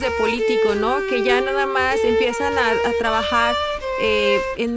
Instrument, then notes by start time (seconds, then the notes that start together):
violin
0.00 A#4
0.37 A4
0.74 G4
1.90 A4
2.27 A#4
3.03 D5
3.80 C5